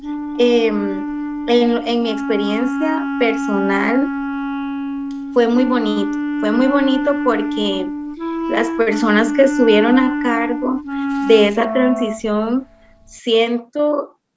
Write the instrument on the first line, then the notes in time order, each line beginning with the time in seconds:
clarinet
0.00 D4
2.00 C#4
5.51 D4
8.17 E4
8.85 D4
10.83 C#4
11.52 A3